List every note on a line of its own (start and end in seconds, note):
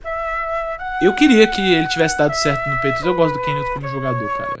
0.03 0.78 E5
0.78 2.28 F#5
2.28 3.02 E5
3.02 3.78 B4
3.82 4.55 C#5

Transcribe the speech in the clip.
Eu queria que ele tivesse dado certo no Patriots. Eu gosto do Ken Newton como jogador, cara.